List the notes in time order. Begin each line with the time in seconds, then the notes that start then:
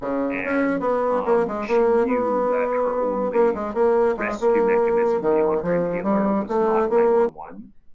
0.01 C#3
0.43 C#4
0.80 B3
1.25 A#3
1.47 G#3
1.67 A#3
2.07 B3
3.32 A#3
3.54 G#3
3.74 A#3
4.16 G#3
4.40 A#3
5.21 D#3
5.62 F3
6.02 G3
6.48 A3
6.89 A#3